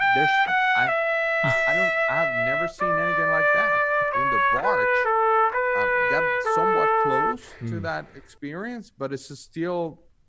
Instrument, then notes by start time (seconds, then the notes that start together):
trumpet
0.00 G5
0.47 F#5
0.87 E5
2.79 D5
4.12 C#5
4.63 B4
5.05 A4
5.53 B4
6.44 A4